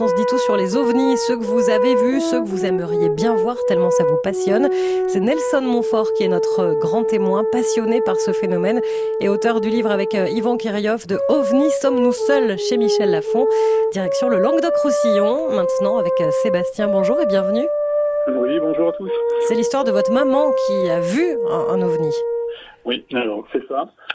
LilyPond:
\new Staff \with { instrumentName = "horn" } { \time 4/4 \tempo 4 = 85 b'4 ais'4 b'4 e'8 fis'8 | gis'8 a'8 b'4 fis'4. b'8 | a'1~ | a'2.~ a'8. cis''16~ |
cis''8. b'8 a'8 gis'4 a'4 cis''16~ | cis''8. d''4 c''2 d''16~ | d''2. ais'4 | c''2 ais'2 | }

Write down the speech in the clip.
On se dit tout sur les ovnis, ceux que vous avez vus, ceux que vous aimeriez bien voir tellement ça vous passionne. C'est Nelson Montfort qui est notre grand témoin, passionné par ce phénomène et auteur du livre avec euh, Yvan Kirillov de OVNI, sommes-nous seuls chez Michel Lafon? Direction le Languedoc-Roussillon. Maintenant avec euh, Sébastien. Bonjour et bienvenue. Oui, bonjour à tous. C'est l'histoire de votre maman qui a vu un, un ovni. Oui, alors c'est ça.